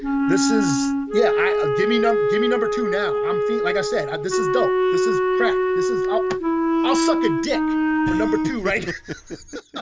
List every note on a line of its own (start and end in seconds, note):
0.00 1.07 C#4
1.07 4.28 G#4
4.28 6.39 F#4
6.39 7.47 E4
7.48 8.55 D#4